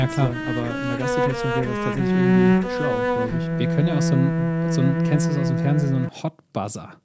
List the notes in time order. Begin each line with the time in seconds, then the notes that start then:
0.00 E4
0.32 D#4
0.67 C#4
1.00 B3
1.30 A#3
1.64 G#3
1.98 F#3
2.62 B3
3.30 E3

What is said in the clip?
ja, klar. Aber in der Gastsituation wäre es tatsächlich irgendwie schlau, glaube ich. Wir können ja auch so ein, so ein, kennst du das aus dem Fernsehen, so ein Hot Buzzer.